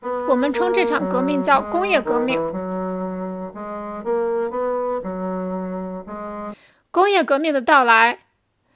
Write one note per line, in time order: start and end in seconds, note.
0.02 0.52 B3
0.53 0.98 A#3
0.98 1.49 F#3
1.53 2.03 G#3
2.04 2.27 D#3
2.27 2.52 E3
2.52 3.52 F#3
3.54 4.04 G#3
4.04 4.50 A#3
4.50 5.00 B3
5.03 6.04 F#3
6.06 6.54 G#3